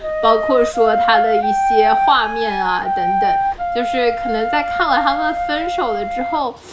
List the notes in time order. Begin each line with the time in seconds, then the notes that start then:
0.00 D#5
0.72 F5
1.41 G5
2.11 G#5
2.83 G5
3.57 F5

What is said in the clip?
包括说他的一些画面啊等等，就是可能在看完他们分手了之后，